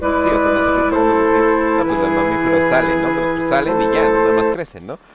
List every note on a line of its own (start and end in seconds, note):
0.00 0.92 G#3
0.00 4.54 E4
0.00 0.92 B4
0.00 0.91 D5
0.91 1.84 A3
0.91 1.84 A4
0.91 1.81 C5
1.83 3.65 E3
1.83 3.66 G#4
1.83 3.65 B4
3.65 4.54 A3
3.65 4.54 A4
3.65 4.54 C5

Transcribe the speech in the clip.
sí, o sea, nosotros podemos decir, no, pues los mamíferos salen, ¿no? Bueno, pues salen y ya, ¿no? Nada más crecen, ¿no?